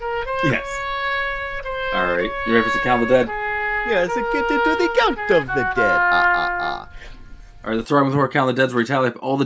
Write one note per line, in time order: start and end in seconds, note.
0.00 0.26 A#4
0.26 0.53 C5
0.53 1.62 C#5
1.64 2.18 C5
2.19 3.27 C#5
3.27 4.07 G#4
4.07 5.16 A#4
5.16 5.43 G#4
5.47 5.74 F#4
5.74 6.84 F4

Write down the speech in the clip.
yes. All right, you ready for some Count of the Dead? Yes, it get to do the count of the dead. Ah ah ah. Right, the Throbbing with Horror Count of the Dead's where we tally up all the